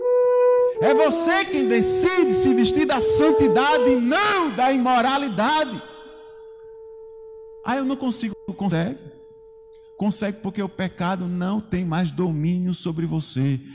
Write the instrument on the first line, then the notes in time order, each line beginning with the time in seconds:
horn
0.00 B4
0.75 A4
1.07 E4
1.47 F#4
2.94 A4
3.68 B4
4.01 A4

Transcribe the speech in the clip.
É você quem decide se vestir da santidade e não da imoralidade. Ah, eu não consigo Consegue? Consegue porque o pecado não tem mais domínio sobre você.